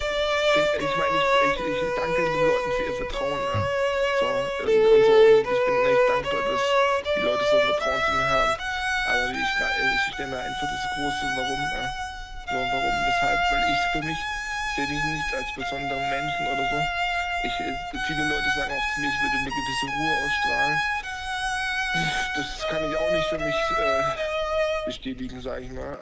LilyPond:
\new Staff \with { instrumentName = "violin" } { \time 4/4 \tempo 4 = 77 d''4 cis''4 b'2 | cis''2 a'4 b'4 | cis''4 d''4 e''4 fis''4 | g''4 fis''2. |
f''2 gis''2 | f''2. fis''4 | gis''4 ais''8 gis''4. fis''4~ | fis''4 dis''4 e''4 dis''4 | }